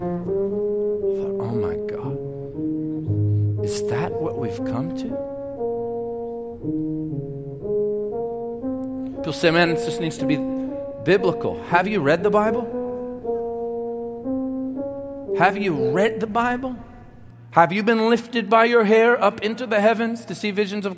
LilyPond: \new Staff \with { instrumentName = "tuba" } { \time 4/4 \tempo 4 = 118 f8 g8 gis4 g4 gis4 | cis4 dis4 gis,4 gis4 | ais4 c'4 cis'4 ais4~ | ais4 dis4 cis4 gis4 |
ais4 c'4 cis'4 ais4 | c'4 cis'4 ais4 fis4 | gis8 ais8 b4 ais2 | c'4 cis'4 g4 a4 | }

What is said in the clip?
I thought, Oh my God. Is that what we've come to? People say, man, this needs to be biblical. Have you read the Bible? Have you read the Bible? Have you been lifted by your hair up into the heavens to see visions of